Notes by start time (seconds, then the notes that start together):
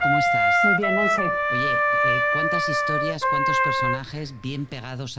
0.00 F5
0.81 E5
1.17 D5
3.21 C5